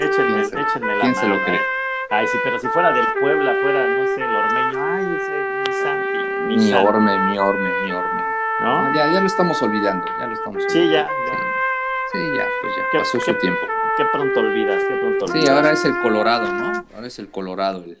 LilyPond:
\new Staff \with { instrumentName = "trumpet" } { \time 4/4 \tempo 4 = 114 g'4 a'8 b'8 c''2 | b'4 a'4 g'2 | a'4 g'2.~ | g'4 a'4 b'4 a'4~ |
a'1 | g'4 c''2 b'4 | c''4 b'4 a'4 g'4~ | g'4 f'2. | }